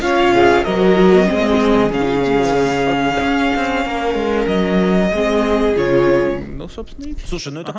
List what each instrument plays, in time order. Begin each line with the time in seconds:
0.00 cello C#4, viola F4, violin C#5 F5
0.34 violin G#4
0.64 cello F#3, viola F#4, violin A#4 D#5
1.26 cello G#3, viola C4, violin G#4
1.91 cello C#3, viola C#4, violin F5
3.20 cello C#4
3.55 cello C4
3.84 cello A#3, violin A#4
4.14 cello G#3
4.47 cello F#3, violin D#5
5.11 cello G#3, viola C4, violin G#4
5.76 cello C#3, viola F4, violin C#5